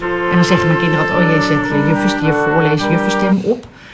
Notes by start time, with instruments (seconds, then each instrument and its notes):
0.00 bassoon F3, clarinet F4, oboe A4, flute C5
1.10 bassoon F#3, clarinet D4, flute D5
1.62 flute A#4
1.69 bassoon G3
1.93 oboe G4
2.20 bassoon D3, oboe F#4, flute A4
2.77 bassoon G3, oboe G4, flute A#4